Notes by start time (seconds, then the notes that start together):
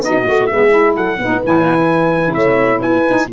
0.00 B3 D#4 F#4 D#5
0.25 A3 F#4
0.46 G#3 B3 G#4 E5
0.70 E4
0.95 F#3 A4 F#5
1.19 B3 D#4 B4
1.44 E3 E4 G#5
2.33 A3 C#5 E5
2.79 E4 B4 G#5
3.06 D#4